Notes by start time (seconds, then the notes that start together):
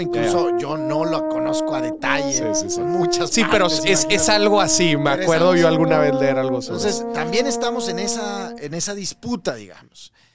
0.00 F4
0.65 D#4
1.98 C#4
2.32 D#4
2.63 F4
3.32 D#4
5.32 C4
6.63 A#3